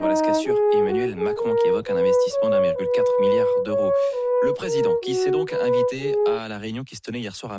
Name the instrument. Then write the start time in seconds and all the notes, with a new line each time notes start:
horn
0.00 D#4
0.44 G#4
0.88 F#4
1.17 G#4
1.36 A#4
1.85 B4
2.30 C#5
2.74 B4
3.66 C#5
4.12 B4
4.61 A#4
5.02 F#4
5.48 B4
5.98 G#4